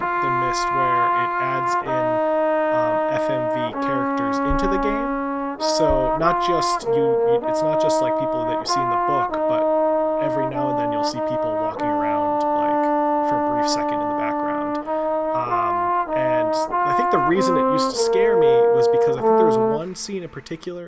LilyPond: \new Staff \with { instrumentName = "trombone" } { \time 4/4 \tempo 4 = 97 f'2. dis'4~ | dis'2 cis'2~ | cis'4 dis'4 f'4 ais4 | dis'2 f'4 dis'4~ |
dis'4 d'4 dis'4 d'4~ | d'1 | dis'4 f'4 dis'4 f'4 | c'4 ais2 a4 | }